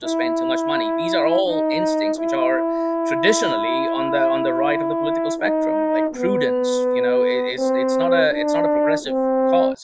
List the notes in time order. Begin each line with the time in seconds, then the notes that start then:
0.02 E4
1.45 D#4
2.17 E4
5.39 D#4
6.12 B3
7.56 C4
8.30 D4
9.05 C4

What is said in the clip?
to spend too much money. These are all instincts which are traditionally on the on the right of the political spectrum. Like prudence, you know, it, it's it's not a it's not a progressive cause.